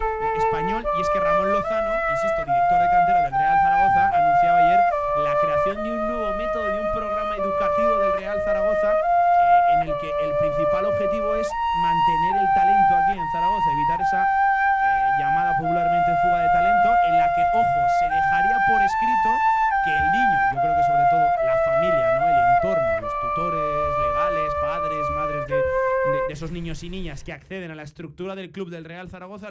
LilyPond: \new Staff \with { instrumentName = "flute" } { \time 4/4 \tempo 4 = 73 a'4 d''4 e''4 f''4 | g''4 f''4 d''4 dis''4~ | dis''4 d''4 dis''4 f''4 | d''2 ais''4 g''4 |
ais''4 g''2 f''4~ | f''2 g''4 a''4 | g''4 f''4 e''4 f''8 e''8 | d''2. c''4 | }